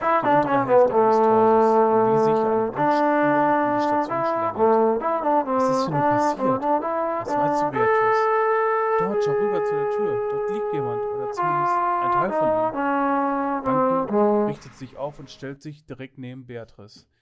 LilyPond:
\new Staff \with { instrumentName = "trombone" } { \time 4/4 \tempo 4 = 132 e'8 d'8 cis'8 b8 a2~ | a2 d'2~ | d'4 e'4 a4 e'8 d'8 | c'4 d'4 c'8 d'8 e'4 |
d'4 a'2. | gis'1~ | gis'4 f'2 dis'4 | cis'2 c'4 gis4 | }